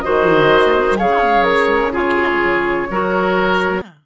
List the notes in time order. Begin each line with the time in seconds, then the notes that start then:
0.00 D#3 F#4 C5 D#5
0.98 C#3 G#4 C#5 F5
1.43 A#4
1.92 F4 G#4 C#5
2.89 F#3 F#4 A#4